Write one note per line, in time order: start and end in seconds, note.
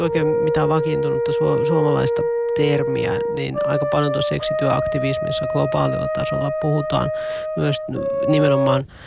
0.00 3.53 A#4
3.53 4.39 D5
4.39 7.92 D#5
7.94 8.80 C#5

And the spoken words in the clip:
oikein mitään vakiintunutta suomalaista termiä, niin aika paljon tuossa seksityöaktivismissa globaalilla tasolla puhutaan myös nimenomaan